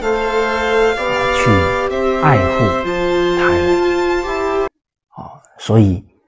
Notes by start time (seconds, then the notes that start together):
0.00 A3 A4 C5 F5
0.96 B3 G4 D5
1.89 C4 C5 E5
2.83 F3 F4 A5
3.77 F4
4.23 E4 G4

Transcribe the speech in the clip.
啊，去爱护他人，啊，所以